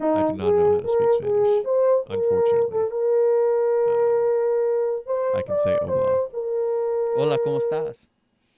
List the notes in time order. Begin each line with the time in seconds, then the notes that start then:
0.00 D#4
0.41 G#4
0.84 A#4
1.22 G#4
1.64 C5
2.10 A#4
2.71 A4
2.90 A#4
5.06 C5
5.48 D5
5.87 C5
6.33 A#4